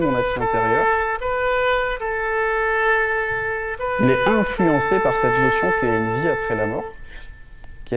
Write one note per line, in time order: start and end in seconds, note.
0.00 0.39 B4
0.39 1.18 A4
1.20 1.99 B4
2.00 3.77 A4
3.79 4.57 B4
4.57 6.94 A4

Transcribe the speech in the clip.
mon être intérieur, il est influencé par cette notion qu'il y a une vie après la mort, qu'il